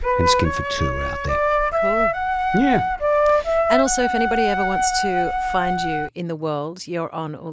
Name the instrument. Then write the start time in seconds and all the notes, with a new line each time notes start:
flute
0.02 B4
0.44 C#5
1.28 D5
1.71 E5
2.13 F#5
2.99 D5
3.44 E5
3.84 F#5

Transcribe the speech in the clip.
and Skinford Two are out there. Cool. Yeah. And also, if anybody ever wants to find you in the world, you're on all